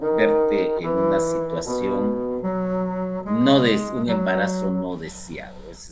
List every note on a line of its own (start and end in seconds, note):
0.00 0.81 D#3
0.81 1.63 E3
1.64 2.42 B2
2.42 3.23 F#3
3.24 4.05 G#3
4.06 4.87 F#3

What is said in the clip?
verte en una situación no de un embarazo no deseado, esa